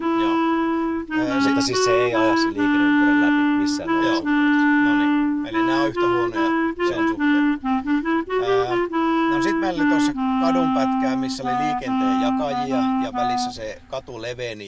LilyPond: \new Staff \with { instrumentName = "clarinet" } { \time 4/4 \tempo 4 = 142 e'2~ e'8 dis'8 cis'4 | fis'4 e'4 d'2~ | d'4 e'4 d'2~ | d'4 e'4 f'4 e'4 |
f'8 e'8 d'4 c'8 d'8 e'8 fis'8 | g'8 f'8 e'2 d'4 | c'2. b4 | c'4. b8 c'4 b4 | }